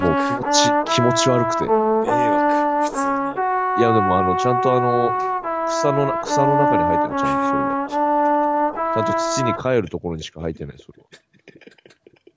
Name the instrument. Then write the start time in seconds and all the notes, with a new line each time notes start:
trombone
0.00 C#4
0.44 D4
0.86 E4
1.65 A3
2.08 D4
2.94 C#4
3.36 F#4
5.43 E4
6.26 D4
7.09 C#4
7.89 D4
8.76 E4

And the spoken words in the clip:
もう惑。気持ち、気持ち悪くて。迷惑、普通に。いや、でもあの、ちゃんとあの、草のな、草の中に生えたよ、ちゃんとそれは。ちゃんと土に帰るところにしか生えてない、それは。